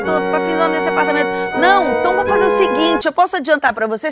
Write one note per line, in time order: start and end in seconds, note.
0.00 1.52 F#3
0.00 1.50 C#4
0.00 1.52 A#4
0.00 2.26 F#5
1.50 1.87 B3
1.50 2.25 D#4
1.50 3.01 B4
1.87 2.25 A#3
2.26 3.01 G#3
2.26 3.01 F4
2.26 3.01 G#5